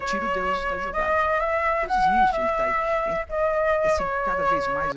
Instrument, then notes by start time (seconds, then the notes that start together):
flute
0.00 C#5
0.93 D#5
1.40 E5
1.87 F#5
2.32 E5
3.29 D#5
3.98 C#5